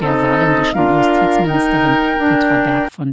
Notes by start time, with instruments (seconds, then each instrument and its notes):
0.00 bassoon C4, clarinet D#4, oboe A4, flute D#5
0.73 bassoon D4, clarinet F4, oboe A#4, flute F5
1.45 bassoon D#4, clarinet D#4, flute G5
2.18 bassoon D4, clarinet D4